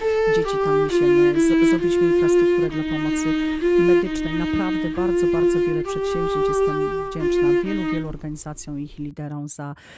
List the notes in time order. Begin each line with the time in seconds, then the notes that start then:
0.00 A4
0.44 G4
0.90 F4
1.34 E4
1.79 F4
2.70 D#4
3.61 F4
4.04 D#4
4.96 F4
5.84 G4
7.20 F4
7.64 D#4